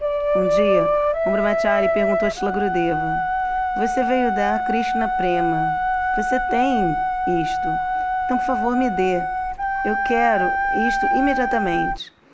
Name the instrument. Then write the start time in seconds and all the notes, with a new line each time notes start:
flute
0.00 D5
1.13 E5
2.35 F#5
9.56 G5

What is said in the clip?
Um dia, um brahmachari perguntou a Shila Gurudeva, você veio dar Krishna Prema. Você tem isto. Então, por favor, me dê. Eu quero isto imediatamente.